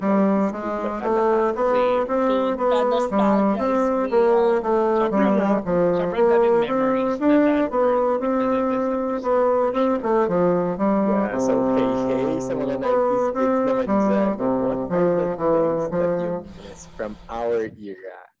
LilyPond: \new Staff \with { instrumentName = "bassoon" } { \time 4/4 \tempo 4 = 117 g4 gis4 a4 b4 | c'4 b4 g4 c'4 | ais4 a4 g4 f4 | ais4 c'4 d'4 b4 |
c'2 b4 c'8 a8 | f4 g4 c2~ | c4 b4 c'4 g4 | c4 f4 e4 f4 | }